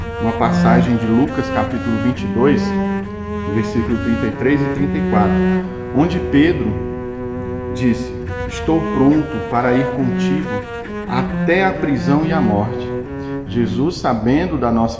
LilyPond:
\new Staff \with { instrumentName = "cello" } { \time 4/4 \tempo 4 = 138 ais4 f4 ais4 c'4 | cis'4 g2 gis4~ | gis4 cis'4 cis4 fis4~ | fis4 b,2.~ |
b,2. b8 ais8 | gis4 ais4 b4 fis4 | b8 ais8 gis8 fis8 f8 cis8 dis8 f8 | fis4 b,4 cis4 fis,4 | }